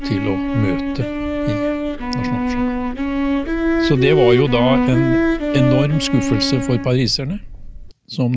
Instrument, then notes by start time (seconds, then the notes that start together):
viola
0.00 C#4
1.00 D4
1.99 B3
2.96 C#4
3.46 E4
3.95 F#4
4.46 B3
4.92 E4
5.39 D4
5.90 C#4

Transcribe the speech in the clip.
til å møte i nasjonalforsamlingen. Så det var jo da en enorm skuffelse for pariserne, som